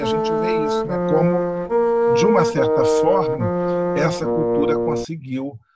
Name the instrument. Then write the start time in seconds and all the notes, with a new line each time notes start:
bassoon
0.00 A3
0.88 F3
1.68 A#3
2.53 D#3
3.38 F3
4.20 A#2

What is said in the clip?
A gente vê isso, né? Como de uma certa forma essa cultura conseguiu